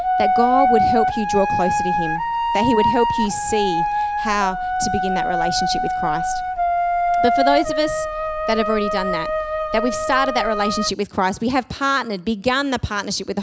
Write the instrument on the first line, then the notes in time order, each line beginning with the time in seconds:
flute
0.00 F#5
1.09 G#5
2.17 A#5
3.27 G#5
4.38 F#5
6.56 F5
7.63 D#5